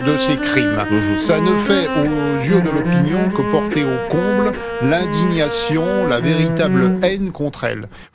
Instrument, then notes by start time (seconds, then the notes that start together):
cello
0.00 C4
0.37 D4
0.83 D#4
1.24 G#3
1.65 C#4
1.85 C4
2.06 A#3
2.47 F3
2.65 D#3
2.84 F3
3.09 F#3
3.30 G#3
3.73 A#3
4.12 B3
4.56 A#3
4.97 G#3
5.35 A#3
5.76 B3
6.21 E3
6.61 F#3